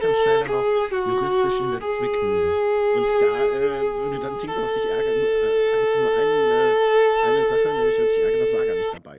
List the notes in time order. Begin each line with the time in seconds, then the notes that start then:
0.00 A4
0.47 G#4
0.91 F#4
1.80 G#4
4.47 A4